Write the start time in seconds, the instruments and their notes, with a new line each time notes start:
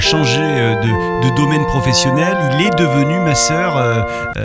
0.00 tuba G3, trombone E4, horn A#4, trumpet G5
0.86 tuba F3, trombone F4, horn A4, trumpet A5
1.32 horn A#4
1.74 horn C5
2.20 trumpet G5
2.61 tuba A#3, horn D5, trumpet F5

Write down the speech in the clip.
changé euh, de, de, domaine professionnel. Il est devenu ma sœur, euh,